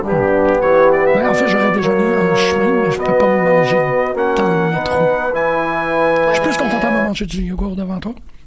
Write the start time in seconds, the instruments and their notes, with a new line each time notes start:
0.00 bassoon G2, trombone B3, horn D4
0.07 trumpet G4
0.59 bassoon E3, horn G4, trumpet C#5
0.92 trumpet D5
1.06 trumpet E5
1.19 bassoon B2, horn F#4, trumpet D5
1.78 bassoon F#3, trombone A#3, trumpet C#5
2.97 bassoon B3, trombone B3, trumpet D#5
4.14 bassoon A#3, trombone C#4, trumpet F#5
4.71 bassoon B3, trombone D#4, horn B4
5.32 bassoon E3, trombone E4, trumpet G#5
6.81 horn C#5